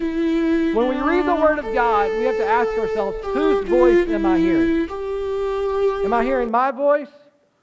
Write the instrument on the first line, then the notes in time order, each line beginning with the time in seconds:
viola
0.00 E4
0.79 D4
1.62 A4
3.22 G4
3.67 F4
4.07 E4
4.88 G4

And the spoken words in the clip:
When we read the Word of God, we have to ask ourselves, whose voice am I hearing? Am I hearing my voice